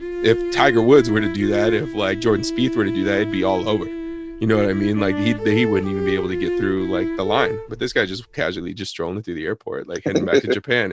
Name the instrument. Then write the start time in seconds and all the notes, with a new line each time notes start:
viola
0.00 F4
0.92 E4
1.38 F4
1.82 E4
4.48 F4
4.71 E4
4.95 D4
5.38 A4
5.83 G4
6.30 F4
6.78 E4
7.21 A4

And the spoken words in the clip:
if Tiger Woods were to do that, if like Jordan Spieth were to do that, it'd be all over. You know what I mean? Like he he wouldn't even be able to get through like the line. But this guy just casually just strolling through the airport, like heading back to Japan